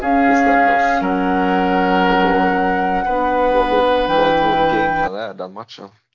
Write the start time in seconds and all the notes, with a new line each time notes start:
0.00 C#4 G#4 F5
1.01 F#3 A#4 F#5
3.05 B3 D4 B4
4.07 E3 G5